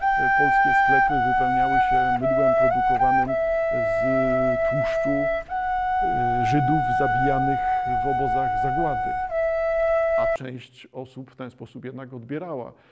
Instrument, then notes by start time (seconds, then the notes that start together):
flute
0.00 G5
1.08 F#5
2.21 E5
2.70 F#5
2.98 G5
3.26 E5
5.48 F#5
9.29 E5